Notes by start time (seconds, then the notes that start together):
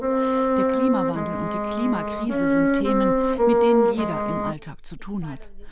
0.00 C4
1.14 G#3
2.27 C#4
2.83 C4
3.37 A#3
3.96 G#3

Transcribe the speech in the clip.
Der Klimawandel und die Klimakrise sind Themen, mit denen jeder im Alltag zu tun hat.